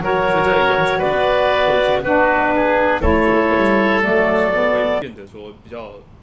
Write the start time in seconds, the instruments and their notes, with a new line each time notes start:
0.00 double bass F#3, saxophone F#4, oboe A#4, clarinet C#5
0.98 double bass B3, oboe B4, clarinet D5
2.01 saxophone D4, oboe F#4, clarinet B4
2.55 oboe G#4
3.01 double bass A3, saxophone E4, oboe A4, clarinet C#5
3.56 double bass G3
4.01 double bass F#3, saxophone A3, clarinet D5
4.51 saxophone B3